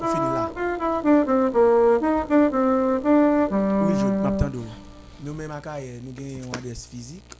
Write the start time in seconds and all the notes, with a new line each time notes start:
0.00 E4
0.55 F4
0.78 E4
1.03 D4
1.26 C4
1.53 A#3
2.00 D#4
2.29 D4
2.51 C4
3.03 D4
3.50 G3